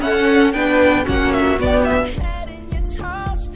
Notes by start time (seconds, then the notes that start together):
0.00 C#4 A4 F#5
0.52 B3 D4 B4 G5
1.04 A#3 C#4 F#4 F#5
1.32 E5
1.58 B3 D5
1.84 E5